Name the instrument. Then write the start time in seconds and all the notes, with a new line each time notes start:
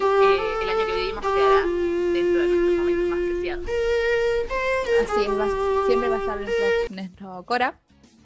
viola
0.00 G4
0.38 A4
1.22 G4
1.62 F4
3.67 A#4
4.49 C5
4.86 A#4
5.08 G#4
5.25 G4
6.47 A#4